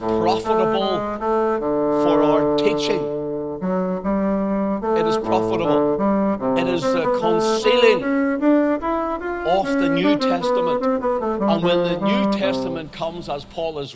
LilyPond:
\new Staff \with { instrumentName = "bassoon" } { \time 4/4 \tempo 4 = 150 a,4 a4 gis4 a4 | d1~ | d4 fis4 g2 | a4 a,4 d4 g4 |
c4 c'8 b8 a4 b4 | cis'4 d'4 e'4 f'4 | cis'4 d'8 c'8 b4 c'8 b8 | a8 g8 f4 g4 c4 | }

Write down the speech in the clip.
profitable for our teaching. It is profitable. It is the concealing of the New Testament. And when the New Testament comes, as Paul is